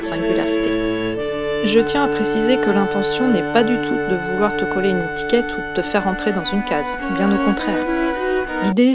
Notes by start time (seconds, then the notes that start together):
0.00 A3 E4 A4 C#5
0.60 A2
1.16 D3 D4 D5
1.75 F#5
5.83 D4
6.40 B3 B4
6.98 A#3 C#4 C#5
7.57 B3 D#4 B4
7.85 C#4 E4
8.14 D#4 F#4
8.45 B3 D#4 A#4